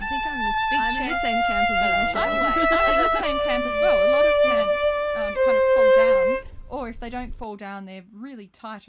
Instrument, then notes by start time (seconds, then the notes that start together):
violin
0.00 A5
1.09 F5
2.15 E5
3.22 D5
5.35 C5